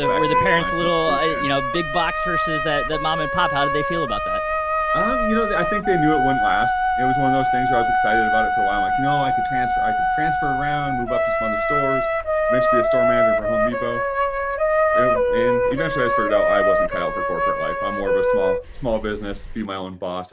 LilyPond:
\new Staff \with { instrumentName = "flute" } { \time 4/4 \tempo 4 = 103 b'4 cis''2 dis''4~ | dis''4 cis''2 dis''4~ | dis''2 fis''2~ | fis''1~ |
fis''2. e''4~ | e''4 dis''4 e''4 dis''8 cis''8~ | cis''4 dis''4 b'4 cis''4 | dis''4 cis''2 b'4 | }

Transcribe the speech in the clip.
Were the, were the parents a little, uh, you know, big box versus that that mom and pop? How did they feel about that? Um, you know, I think they knew it wouldn't last. It was one of those things where I was excited about it for a while. I'm like, you know, I could transfer, I could transfer around, move up to some other stores, eventually be a store manager for Home Depot and eventually I just figured out I wasn't cut out for corporate life. I'm more of a small small business, be my own boss.